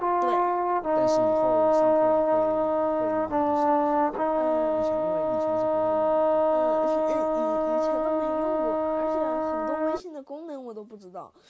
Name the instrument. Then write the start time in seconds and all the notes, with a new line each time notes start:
trombone
0.00 F4
0.83 D#4
3.29 D4
4.17 D#4